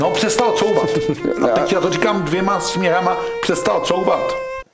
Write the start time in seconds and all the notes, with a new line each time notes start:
0.00 A4
1.19 F4
2.31 A#4
3.49 C5